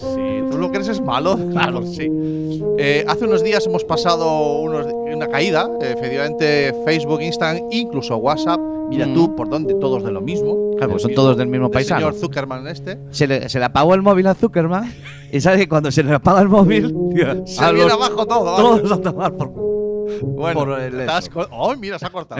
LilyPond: \new Staff \with { instrumentName = "tuba" } { \time 4/4 \tempo 4 = 92 c'2 f4 dis4 | gis4 a4 ais2~ | ais1~ | ais8. dis'2 g4 gis16~ |
gis2~ gis8. cis4~ cis16~ | cis1~ | cis4. dis8 f8 fis8 gis4 | ais8 gis8 fis4 gis4 cis4 | }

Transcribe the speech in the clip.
Sí, tú lo que eres es malo. Claro. Sí. Eh, hace unos días hemos pasado unos- una caída. eh, efectivamente, Facebook, Instagram, incluso WhatsApp. Mira Mm. tú por dónde todos de lo mismo. Claro, porque son mismo- todos del mismo paisano. señor Zuckerman este. Se le, se le apagó el móvil a Zuckerman y sabe que cuando se le apaga el móvil, tío, Se viene los- abajo todo. todos a tomar por Bueno, por el ¡Oh, mira, se ha cortado!